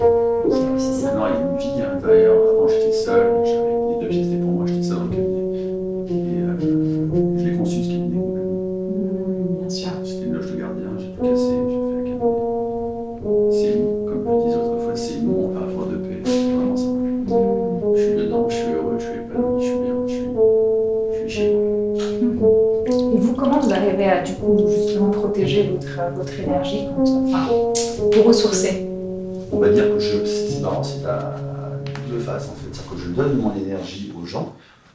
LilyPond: \new Staff \with { instrumentName = "tuba" } { \time 4/4 \tempo 4 = 59 ais8 c'8 cis'4 a4 ais4 | f4 fis4 f8 dis8 f4 | fis2. b4 | ais4 gis4 ais4 fis4 |
b4 ais8 gis8 ais4 b4 | a4 gis4 a8 b8 cis'4 | gis4 cis4 cis'8 c'8 ais8 gis8 | fis4 gis4 cis2 | }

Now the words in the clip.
Ouais. Ok, aussi ça. Non, il y a une vie à l'intérieur. Avant, j'étais seul, j'avais les deux pièces étaient pour moi, j'étais seul dans le cabinet. Et euh, je l'ai conçu ce cabinet complètement. Mmh, bien sûr. C'était une loge de gardien, j'ai tout cassé, j'ai fait un cabinet. C'est comme je disais autrefois, c'est à avoir de paix. C'est vraiment ça. Mmh. Je suis dedans, je suis heureux, je suis épanoui, je suis bien, je suis, je suis chez moi. Et vous, comment vous arrivez à du coup justement protéger votre, votre énergie quand, enfin, vous ressourcer? On va dire que je, c'est marrant, c'est à, double face en fait. C'est-à-dire que je donne mon énergie aux gens